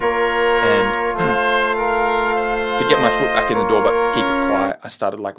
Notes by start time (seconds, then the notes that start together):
0.00 A#3 F4 A#4 C#5
1.13 A3 C5
1.19 F5
1.77 A#4
2.35 C5
2.92 D#5
3.52 A#3 A#4 C#5
4.12 C#4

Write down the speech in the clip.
and to get my foot back in the door, but keep it quiet, I started like